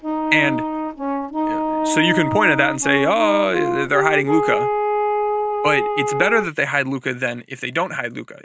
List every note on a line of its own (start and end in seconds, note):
0.00 0.93 D#4
0.94 1.30 C#4
1.30 2.77 D#4
2.77 3.14 C#4
3.14 3.49 D#4
3.49 3.86 F4
3.89 4.24 G4
4.24 6.46 G#4